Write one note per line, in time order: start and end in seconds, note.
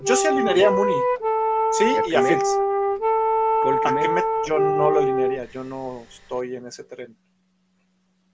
0.00 0.58 G4
0.58 1.18 B4
1.19 2.09 A4
2.10 2.98 G4
2.98 4.48 A4
4.51 5.41 G4